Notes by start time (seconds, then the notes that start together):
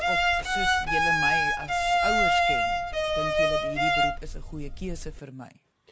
0.00 F5
0.44 F#5
0.86 G#5
1.67 F5
2.92 D#5
3.75 F5